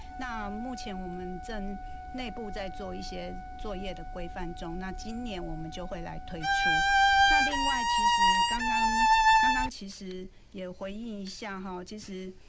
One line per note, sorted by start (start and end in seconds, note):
0.00 6.42 F#5
6.42 7.50 G5
7.51 8.58 A#5
8.59 9.66 A5